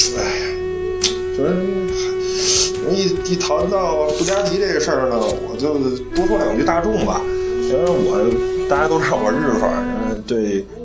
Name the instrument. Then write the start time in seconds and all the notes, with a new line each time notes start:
viola
0.00 F#4
6.10 E4
7.12 F#4
9.13 B3